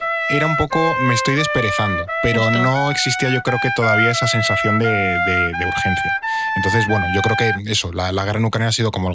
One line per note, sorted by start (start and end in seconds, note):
0.00 0.68 E5
0.70 1.36 C5
1.36 2.05 D5
2.07 2.74 E5
2.74 3.43 F#5
3.45 3.80 G5
3.81 4.13 F5
4.13 4.82 E5
4.83 5.52 F5
5.52 6.21 G5
6.22 6.88 A5
6.88 7.57 G5